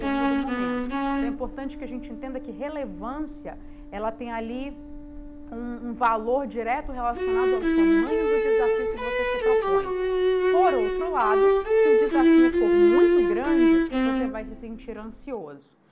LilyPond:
\new Staff \with { instrumentName = "viola" } { \time 4/4 \tempo 4 = 134 cis'4 b4 cis'4 d'4~ | d'1~ | d'1~ | d'1 |
fis'4 e'4 a'2 | b'4 a'8 g'8 fis'2~ | fis'4 g'4 a'4 e'4 | f'2 e'4 c'4 | }